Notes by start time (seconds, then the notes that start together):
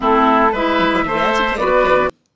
0.00 A3 C4 E4 A4
0.52 G#3 E4 B4 E5
1.06 A3 A4 C5
1.56 B3 F#4 B4 D5